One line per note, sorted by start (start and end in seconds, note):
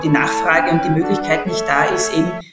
0.00 0.52 A3
0.00 0.49 E4
0.00 0.48 C#5
0.00 0.49 A5
0.48 0.76 B3
0.48 0.73 D4
0.48 0.96 B4
0.48 0.97 G5
0.73 0.98 C#4
0.73 0.97 E4
0.98 1.45 D4
0.98 1.22 F#4
0.98 1.22 A4
0.98 1.46 F#5
1.22 1.47 G#4
1.22 1.45 B4
1.45 2.41 A3
1.45 2.41 A4
1.45 2.41 C#5
1.45 2.41 E5